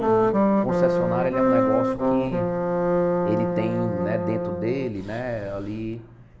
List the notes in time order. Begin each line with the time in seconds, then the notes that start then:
0.00 A3
0.32 G3
0.67 F3
1.30 C4
1.98 C3
2.30 F3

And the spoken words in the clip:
Uhum. Concessionário ele é um negócio que ele tem né, dentro dele né, ali